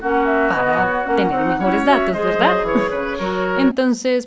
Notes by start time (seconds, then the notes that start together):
0.00 A#3 C#4 F#4 F#5
0.26 E5
0.52 B3 D#5
0.80 C#5
1.04 A#3 C#4 F#5
1.30 C4 D#4
1.59 C#4 E4 C#5
1.83 F#4 E5
2.11 G#3 G#4 C5 D#5
2.38 F#3
2.62 E3 C#5
2.90 C#3 B4
3.18 F#3 F#4 A#4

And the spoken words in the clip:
para tener mejores datos, ¿verdad? Entonces,